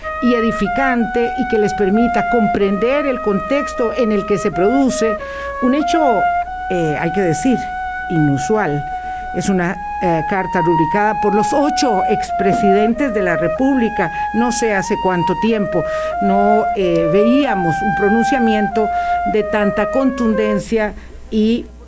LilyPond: \new Staff \with { instrumentName = "flute" } { \time 4/4 \tempo 4 = 93 dis''4 f''8 fis''4. f''4 | dis''2. f''8 dis''8 | cis''4 f''4 fis''2~ | fis''2. gis''4 |
ais''4 gis''4 fis''4 f''4 | dis''4 gis''2 ais''4 | dis''4 f''4 d''4 g''4~ | g''4 f''4 dis''4 cis''8 c''8 | }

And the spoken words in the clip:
y edificante y que les permita comprender el contexto en el que se produce un hecho, eh, hay que decir, inusual. Es una eh, carta rubricada por los ocho expresidentes de la República, no sé hace cuánto tiempo, no eh, veíamos un pronunciamiento de tanta contundencia y